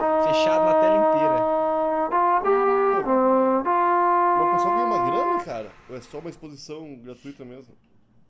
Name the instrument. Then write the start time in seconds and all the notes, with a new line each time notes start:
trombone
0.00 D#4
2.10 F4
2.44 G4
3.04 C4
3.64 F4